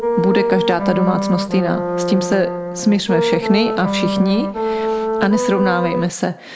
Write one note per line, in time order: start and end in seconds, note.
0.00 0.76 A#3
0.77 1.48 G3
1.48 3.00 F3
3.07 3.40 A#3
3.40 3.78 A3
3.81 4.53 G3
4.53 5.29 A3
5.29 6.04 B3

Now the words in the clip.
bude každá ta domácnost jiná. S tím se smířme všechny a všichni a nesrovnávejme se.